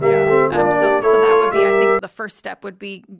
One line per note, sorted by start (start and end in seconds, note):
0.00 0.25 G3
0.00 0.26 A#3
0.00 0.50 G4
0.00 0.51 E5
0.25 0.51 A3
0.25 0.53 C4
0.50 1.02 A#3
0.50 1.03 D4
0.50 0.75 F4
0.56 1.01 D5
0.79 1.02 G4
1.01 1.51 A3
1.01 1.28 E4
1.01 1.52 A4
1.01 1.51 C#5
1.29 1.54 F4
1.51 1.99 G3
1.51 1.99 G4
1.51 1.99 A#4
1.51 1.99 E5